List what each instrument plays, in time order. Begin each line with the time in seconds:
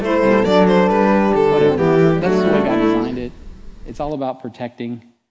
0.00 cello A3, saxophone E4, horn A4, violin C5
0.22 cello G3
0.44 cello F#3, saxophone D4, violin D5
0.67 violin C5
0.88 cello G3, violin B4
1.10 horn G4
1.34 cello D3, violin A4
1.54 horn F#4
1.67 saxophone C4
1.76 cello E3, saxophone B3, horn E4, violin G4
2.01 saxophone A3
2.13 saxophone G3
2.21 cello F#3, saxophone A3, horn D4, violin F#4
2.44 cello G3
2.65 cello A3, violin E4